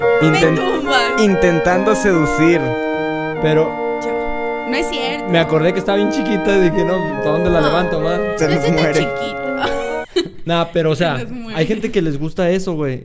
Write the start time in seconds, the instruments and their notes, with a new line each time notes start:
0.00 tuba A#3, trombone A#4, horn C#5, trumpet F5
0.20 trombone G#4
0.39 tuba C4, trombone G4, horn C5, trumpet D#5
0.64 horn A#4
0.82 tuba C#4, trombone F4, horn G#4, trumpet F5
1.06 tuba C4
1.26 tuba A#3, trombone A#4, horn C#5, trumpet G5
1.67 tuba C4, trombone D#4, horn C5, trumpet G#5
2.10 tuba D4, trombone F4, horn A#4, trumpet F5
2.51 trombone D#4, tuba D#4, trumpet G5
2.94 tuba D#3
3.34 tuba A#3, trombone D4, trumpet F5
5.86 tuba D#4, trombone D#4, trumpet G5
6.72 tuba G3, trumpet A#5
7.12 tuba G#3, horn C5, trumpet G#5
7.96 trombone G#4, trumpet D#5
8.37 tuba C#3, horn C#5, trumpet F5
9.22 tuba C#4
9.42 tuba C4
9.63 tuba A#3, trombone C#4, trumpet F#5
9.88 trombone D#4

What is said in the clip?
Me tumbas. Intentando seducir. Pero Yo. No es cierto. me acordé que estaba bien chiquita y dije, no, ¿para dónde la No. levanto más? Se no nos muere. chiquita. Nah, pero o sea, Se hay gente que les gusta eso, güey.